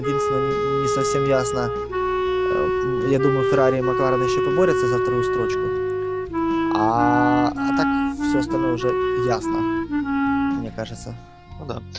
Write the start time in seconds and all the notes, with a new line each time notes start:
0.00 G#4
1.89 F#4
3.15 G4
3.78 F#4
6.30 E4
6.93 D4
7.52 C#4
8.15 D4
8.45 E4
8.76 F#4
9.39 E4
9.86 D4
10.01 C#4